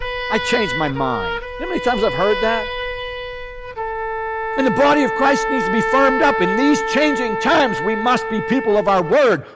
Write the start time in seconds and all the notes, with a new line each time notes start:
0.00 B4
0.95 A#4
1.41 B4
3.76 A4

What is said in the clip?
I changed my mind. You know how many times I've heard that? And the body of Christ needs to be firmed up. In these changing times, we must be people of our word.